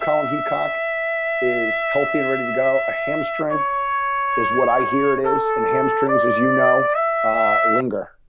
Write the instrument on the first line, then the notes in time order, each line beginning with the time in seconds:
trumpet
0.00 E5
3.49 C#5
5.24 A4
6.08 D5
6.94 E5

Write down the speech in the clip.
Colin Heacock is healthy and ready to go. A hamstring is what I hear it is, and hamstrings, as you know, uh, linger.